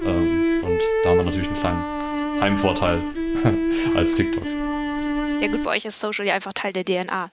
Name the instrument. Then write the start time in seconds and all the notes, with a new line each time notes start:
viola
0.00 E4
0.64 A4
1.24 D4
3.15 E4
4.43 D4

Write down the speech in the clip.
Ähm, und da haben wir natürlich einen kleinen Heimvorteil als TikTok. Ja gut, bei euch ist Social ja einfach Teil der DNA.